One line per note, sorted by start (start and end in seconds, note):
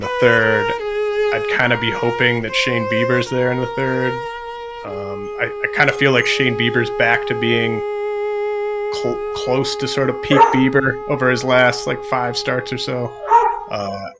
0.02 0.39 B4
0.39 0.78 A#4
0.78 1.59 G#4
1.60 2.41 A#4
2.47 3.25 C5
3.25 4.87 A#4
4.88 13.78 G#4